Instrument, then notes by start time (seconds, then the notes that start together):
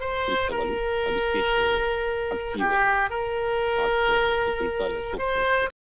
oboe
0.00 C5
0.51 A#4
2.58 G4
3.10 A#4
5.18 C5